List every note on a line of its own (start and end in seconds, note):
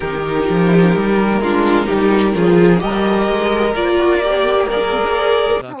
0.00 0.48 D#3
0.00 1.42 D#4
0.00 1.39 G4
0.00 2.80 A#4
0.49 0.96 F3
0.96 1.40 G3
1.40 1.87 G#3
1.40 1.84 D4
1.40 1.86 F4
1.84 2.31 D#4
1.84 2.33 G4
1.91 2.35 G3
2.35 2.81 F3
2.35 2.78 F4
2.35 2.82 G#4
2.78 3.28 G3
2.78 3.71 G4
2.78 4.69 A#4
2.78 3.74 D#5
3.28 3.74 G#3
3.74 5.62 A#3
3.74 4.21 F4
3.74 4.66 D5
4.23 4.70 G4
4.66 5.62 G#4
4.66 5.60 A#4
4.66 5.62 D5